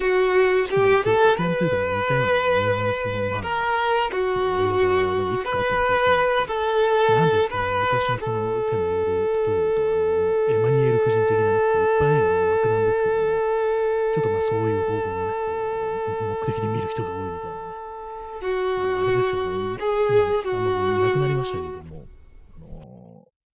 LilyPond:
\new Staff \with { instrumentName = "violin" } { \time 4/4 \tempo 4 = 88 fis'4 g'8 a'8 b'2~ | b'4 ais'4 fis'2 | b'4. a'4. b'4 | a'1~ |
a'1~ | a'1~ | a'2. fis'4~ | fis'4 gis'4 fis'2 | }